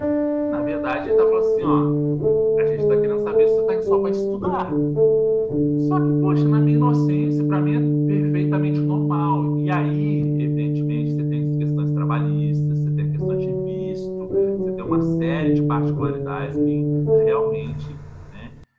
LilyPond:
\new Staff \with { instrumentName = "tuba" } { \time 4/4 \tempo 4 = 109 d'2 a4 d4 | a4 gis4 a4 g4 | fis8 d8 a4 d2~ | d1~ |
d1~ | d1 | fis2 g8 fis8 e4 | d4 cis4 d4 a4 | }